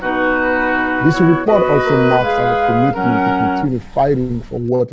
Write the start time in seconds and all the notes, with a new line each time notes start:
0.00 B2 D#4 F#4 B4
1.11 E4 C#5
1.45 B3 F#4 B4 D#5
1.84 A#3
2.19 G#3 G#4 F5
2.93 F#3 C#4 A#4 F#5